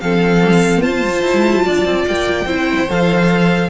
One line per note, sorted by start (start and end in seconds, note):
0.00 0.81 F3
0.00 0.85 C4
0.00 0.82 A4
0.00 0.82 F5
0.81 1.22 F4
0.81 2.47 F4
0.81 1.64 C5
0.81 2.05 A5
1.22 1.63 E4
1.64 1.85 D4
1.64 2.46 D5
1.85 2.05 C4
2.07 2.45 A#3
2.07 2.89 G5
2.45 2.86 C4
2.45 2.88 E4
2.45 3.69 C5
2.89 3.69 F3
2.89 3.69 A4
2.89 3.69 F5